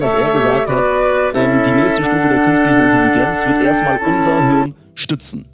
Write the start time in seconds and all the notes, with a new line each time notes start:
0.00 A3 A4 C#5 E5
0.33 G4
0.65 B3 F#4 B4 D5
1.33 C#4 E4 A4 E5
1.99 D4 F#5
3.64 G5
3.98 C#4 E4 A5